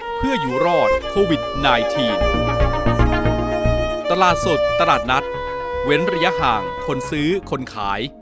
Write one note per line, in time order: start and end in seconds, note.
0.00 0.49 A#4
0.49 1.00 C5
1.02 3.05 D5
3.06 4.04 D#5
4.04 5.05 D5
5.09 7.12 B4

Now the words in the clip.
เพื่ออยู่รอดโควิด -19 ตลาดสดตลาดนัด เว้นระยะห่างคนซื้อคนขาย